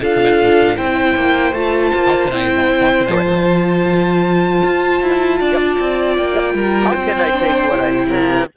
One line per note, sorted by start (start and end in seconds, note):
0.00 0.77 D4
0.00 0.76 F4
0.00 0.76 A4
0.00 0.76 F5
0.76 1.15 C4
0.76 1.53 E4
0.76 5.38 C5
0.76 1.53 G5
1.15 1.52 A#3
1.52 1.91 A3
1.52 2.31 F4
1.52 2.30 A5
1.94 2.31 A#3
2.31 3.08 C4
2.31 3.07 E4
2.31 3.07 G5
3.07 4.62 F3
3.07 7.30 F4
3.07 6.14 A5
4.63 5.01 F4
5.01 5.40 E4
5.39 5.78 D4
5.39 6.55 D5
5.79 6.17 C4
6.17 6.54 A#3
6.17 8.46 G5
6.54 6.92 G3
6.54 6.90 A#4
6.90 7.71 C4
6.90 8.06 C5
7.32 7.70 D4
7.70 8.46 C3
7.70 8.46 E4
8.08 8.46 A#4